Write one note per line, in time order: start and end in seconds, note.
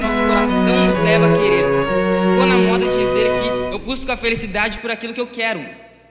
0.00 0.48 G#3
0.00 0.93 B3
0.00 1.84 B4
0.00 0.47 E5
0.48 0.95 F#3
0.48 0.93 D#5
0.93 1.41 E3
0.93 1.87 G#4
0.93 2.81 C#5
1.41 1.88 C#3
1.84 2.81 F#3
1.84 2.78 A#4
1.90 3.78 F#4
2.80 3.76 B2
2.80 3.74 B4
2.80 3.76 D#5